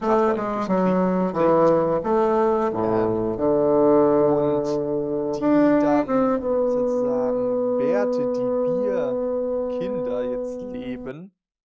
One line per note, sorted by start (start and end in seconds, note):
0.01 0.35 A3
0.35 0.67 G#3
0.67 1.32 F#3
1.32 2.00 E3
2.03 2.71 A3
2.72 3.37 A2
3.37 5.39 D3
5.39 6.06 D4
6.06 6.39 C4
6.39 11.11 B3